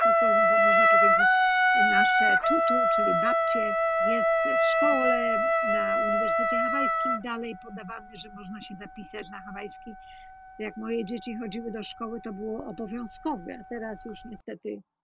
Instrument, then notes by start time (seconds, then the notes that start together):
trumpet
0.00 E5
1.18 F#5
2.42 E5
7.19 F#5